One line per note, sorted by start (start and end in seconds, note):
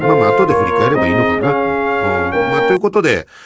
0.00 0.47 A3
0.00 0.93 F4
0.00 0.46 C5
0.00 0.46 F5
0.47 0.93 A#3
0.47 0.93 A#4
0.47 0.94 C#5
0.94 1.38 C4
0.94 1.40 D#4
0.94 2.32 G#4
0.94 1.40 D#5
1.38 2.30 C#4
1.38 2.77 C#4
1.38 2.32 F5
2.32 2.77 A#3
2.32 2.77 A#4
2.32 2.77 G5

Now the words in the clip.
まあまあ、後で振り返ればいいのかな。うん。まあ、ということで、